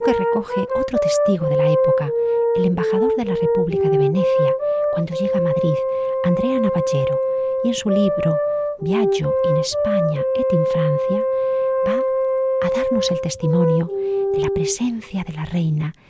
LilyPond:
\new Staff \with { instrumentName = "horn" } { \time 4/4 \tempo 4 = 130 ais'4 b'8 c''8 d''4 c''4~ | c''8 ais'4. a'4 ais'4 | g'4 c''4 d''4 c''4~ | c''1~ |
c''4 d''2 g'4 | c''4 d''4 c''2~ | c''1~ | c''4 b'4 g'2 | }